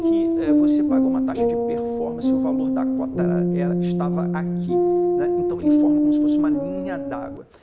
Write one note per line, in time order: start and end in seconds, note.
0.00 0.44 E4
0.44 0.88 D4
0.88 1.33 C4
1.36 2.22 A#3
2.22 3.11 C4
3.15 4.69 F3
4.69 5.58 F4
5.62 6.51 D4
6.51 7.37 C#4